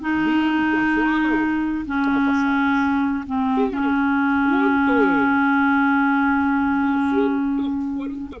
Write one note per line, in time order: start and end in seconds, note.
0.00 1.85 D#4
1.85 3.24 C#4
3.26 3.69 C4
3.69 8.31 C#4